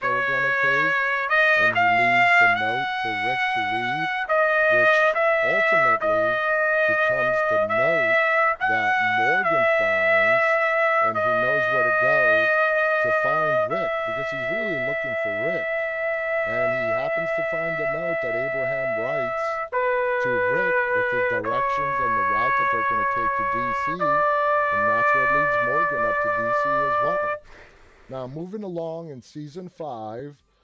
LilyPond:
\new Staff \with { instrumentName = "trumpet" } { \time 4/4 \tempo 4 = 70 cis''4. dis''8 f''4 fis''4~ | fis''4 dis''4 e''4 dis''4~ | dis''4 e''4 fis''4 e''4~ | e''4 dis''2. |
e''1~ | e''2. b'4~ | b'4 cis''2. | d''1 | }